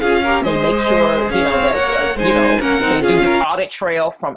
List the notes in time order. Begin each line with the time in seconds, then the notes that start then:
0.00 C#4 F4 G#4 F5
0.22 G4 A#4
0.43 G#3 G#4 C5 D#5
1.29 C#4 C#5 F5
1.50 C4
1.73 A#3 A#4 F#5
2.15 G#3 D#4 C5 G#5
2.59 A#3 C#4 A#4 F#5
2.81 C4 D#4
2.99 C#4 F4 G#4 F5
3.24 A#4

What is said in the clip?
they make sure you know that uh, you know they do this audit trail from